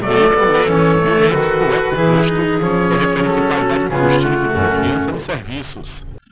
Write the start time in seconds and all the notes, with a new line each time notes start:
0.00 F#3 A3 A4 D5
0.34 B3
0.65 E3 C#4 C#5
0.98 A3
1.30 D#3 F#4 B4
1.93 E3 E4 G#4
2.28 D#4
2.60 F3 C#4 C#5
3.23 F#3 A4
3.57 F#4
3.89 C#3 B3 F4 G#4
4.21 A3 F#4
4.52 F#2 C#4